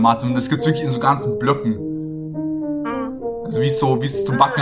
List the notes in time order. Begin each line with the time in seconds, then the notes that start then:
0.00 C#4
0.27 C4
0.58 A#3
1.18 G#3
1.75 D#3
2.33 D#4
2.61 D4
2.90 C4
3.21 A#3
3.51 A3
4.12 G3